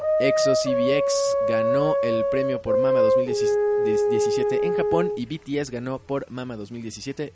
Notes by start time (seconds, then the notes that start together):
0.00 D#5
0.66 C#5
2.65 C5
3.26 G#4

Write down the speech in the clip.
ExoCBX ganó el premio por Mama 2017 en Japón y BTS ganó por Mama 2017